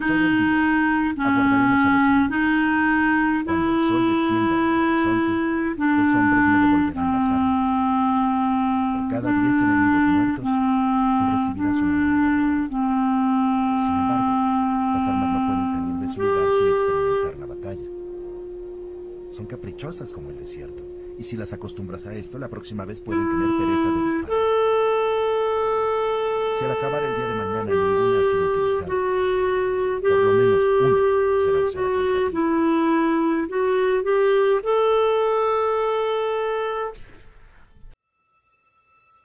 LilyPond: \new Staff \with { instrumentName = "clarinet" } { \time 4/4 \tempo 4 = 52 dis'4 cis'4 dis'4 e'4~ | e'4 d'4 c'2 | d'4 c'4 d'4 c'4~ | c'2 g'4 f'4~ |
f'1 | e'4 a'2. | g'4 fis'4 g'4. fis'8 | e'4 fis'8 g'8 a'2 | }